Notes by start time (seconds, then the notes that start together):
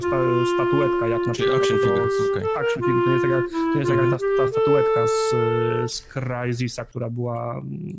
0.00 F4
1.37 G4
2.40 A4
2.58 A#4
2.79 F4
3.49 E4
3.81 F4
4.18 G4
4.51 A4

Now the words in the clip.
sta, statuetka jak na czyli przykład... action figure, okay. Action figure, to nie jest taka, to nie jest mhm. taka ta, ta statuetka z, z Crysisa, która była,